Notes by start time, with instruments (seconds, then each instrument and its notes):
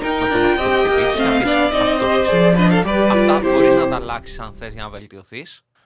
0.00 viola D#4, cello D#4, violin A#4 G5
0.29 cello D4, viola F4
0.57 cello C4, viola G4, violin D#5
0.88 cello A#3
1.13 cello A3, viola C4, violin F5
1.43 cello B3, viola D4, violin D5
1.71 cello C4, viola D#4, violin D#5
1.96 viola G4, violin C5
2.27 cello F3, viola G#4, violin D5
2.55 viola D4, violin B4 D#5
2.70 violin A4 F5
2.83 cello G3, viola G4, violin B4 D5
3.12 viola F4
3.41 cello C3, viola E4, violin G4 C5